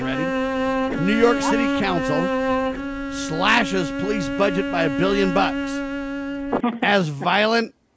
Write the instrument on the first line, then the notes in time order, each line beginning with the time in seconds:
cello
0.00 C4
0.93 C#4
1.83 C4
2.75 C#4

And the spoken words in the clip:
Ready? New York City Council slashes police budget by a billion bucks as violent